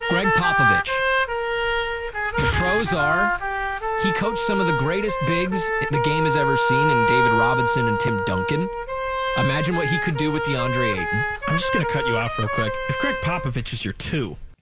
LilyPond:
\new Staff \with { instrumentName = "oboe" } { \time 4/4 \tempo 4 = 142 ais'8 a'8 g'4 c''4 ais'4~ | ais'4 gis'8 ais'8 gis'8. g'16 f'4 | g'4 a'4 ais'2 | c''4 a'4 ais'2~ |
ais'1~ | ais'4 c''2 gis'4 | ais'4 c''4 gis'4 cis''8 c''8 | ais'4 dis''8 cis''8 c''2 | }